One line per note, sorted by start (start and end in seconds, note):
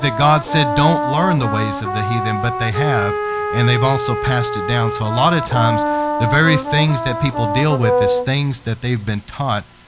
0.00 0.46 E4
0.47 1.38 D4
1.40 1.84 C#4
1.84 2.74 F#4
2.74 5.03 G#4
5.04 5.49 E4
5.52 6.42 D4
6.42 6.63 C4
6.63 6.86 D4
6.87 7.32 E4
7.32 7.67 D4
7.68 7.79 C4
7.79 8.25 B3